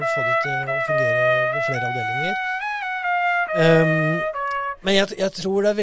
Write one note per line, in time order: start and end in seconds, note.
0.00 0.43 E5
0.43 0.65 F#5
0.66 0.87 E5
0.87 1.52 D#5
1.52 1.74 E5
1.74 2.60 F#5
2.60 2.81 G#5
2.81 3.03 F#5
3.03 3.47 F5
3.47 4.33 D#5
4.33 4.76 C#5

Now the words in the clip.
å få det til å fungere ved flere avdelinger. Eh, men jeg, jeg, tror det er